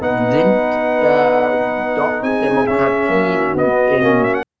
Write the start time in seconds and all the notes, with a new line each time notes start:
0.00 B3 D#4 B4 F#5
2.00 A4
2.22 C4 G#4 G#5
2.66 C#4 E5
3.08 A#3 F#4
3.54 B3 D#5
4.01 A#3 C#4
4.23 E5
4.34 F#5